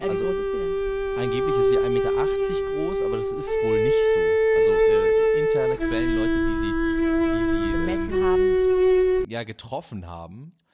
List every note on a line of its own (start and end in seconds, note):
0.01 3.47 G4
3.47 5.77 A4
5.78 8.09 E4
8.10 9.25 F#4